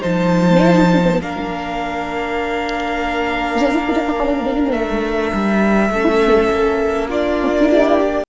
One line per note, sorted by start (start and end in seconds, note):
0.00 1.21 F3
0.00 1.18 D#4
0.00 1.18 C5
0.00 1.20 A5
1.21 4.72 A#3
1.21 5.92 D4
1.21 5.92 A#4
1.21 4.71 F5
4.71 5.31 A3
4.71 7.06 E5
5.33 5.89 G3
5.89 6.48 A3
5.89 7.09 C#4
5.89 7.08 A4
6.50 8.24 A#3
7.08 8.24 D4
7.08 7.67 F4
7.08 8.24 D5
7.71 8.24 G4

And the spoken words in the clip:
Vejam que interessante. Jesus podia estar tá falando dele mesmo. Por quê? Porque ele era,